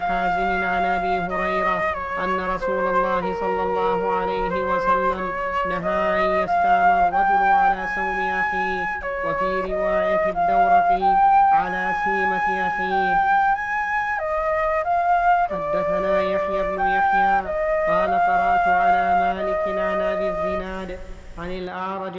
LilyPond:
\new Staff \with { instrumentName = "flute" } { \time 4/4 \tempo 4 = 93 f''2 dis''4 cis''4 | c''4 ais'2 c''4 | cis''4 dis''4 f''4 g''4 | gis''2 cis''4 dis''4 |
f''4 g''4 gis''2 | g''4 gis''4 dis''4 f''4 | d''2 g''4 dis''4 | f''2 dis''2 | }